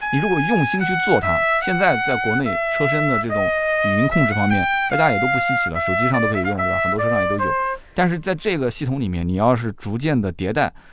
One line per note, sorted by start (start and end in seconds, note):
0.00 0.79 G#5
0.79 1.20 F#5
1.22 1.61 E5
1.61 2.43 F#5
2.44 3.27 E5
3.29 4.10 D#5
4.10 4.31 E5
4.31 4.50 F#5
4.50 4.90 G5
4.90 5.73 F5
5.74 6.12 E5
6.12 6.33 D5
6.33 6.44 E5
6.44 6.54 F5
6.57 6.98 E5
6.98 7.39 D5
7.39 7.80 C5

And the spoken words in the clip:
你如果用心去做它，现在在国内车身的这种语音控制方面，大家也都不稀奇了，手机上都可以用，对吧？很多车上也都有。但是在这个系统里面，你要是逐渐的迭代，